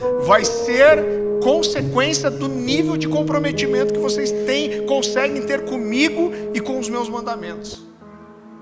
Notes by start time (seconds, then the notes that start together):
0.00 B3
0.42 A#3
0.88 G#3
1.77 C#3
2.67 D#3
3.52 G#3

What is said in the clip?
vai ser consequência do nível de comprometimento que vocês têm, conseguem ter comigo e com os meus mandamentos.